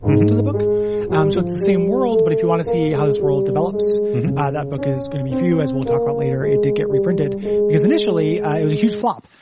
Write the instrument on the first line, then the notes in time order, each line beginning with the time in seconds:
tuba
0.03 G#2
0.52 G#3
1.09 G3
1.34 F3
1.60 G3
2.10 A3
2.66 A#3
2.91 G#3
3.19 G3
3.71 G#3
4.26 C#3
4.77 C#4
5.31 C4
5.86 A#3
6.41 G#3
6.88 G3
7.43 G#3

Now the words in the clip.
to the book. Um, so it's the same world, but if you want to see how this world develops, uh, that book is going to be for you. As we'll talk about later, it did get reprinted because initially uh, it was a huge flop.